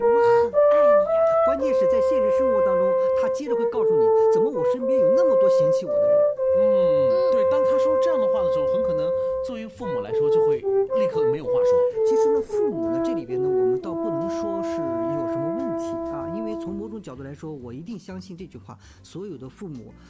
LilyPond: \new Staff \with { instrumentName = "horn" } { \time 4/4 \tempo 4 = 113 ais'4 d''4 e''4 c''4~ | c''2~ c''8 ais'8 a'4~ | a'8 b'8 c''2 d''4 | c''1~ |
c''2~ c''8 b'8 a'4 | g'8 c''8 a'8 b'4 a'4 gis'8 | e'4 fis'4 e'2~ | e'1 | }